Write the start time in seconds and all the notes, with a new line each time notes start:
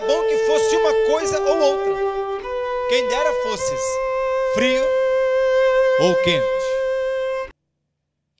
0.00 A4
1.20 G4
2.43 B4
3.57 C5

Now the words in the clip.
bom que fosse uma coisa ou outra. Quem dera fosses frio ou quente.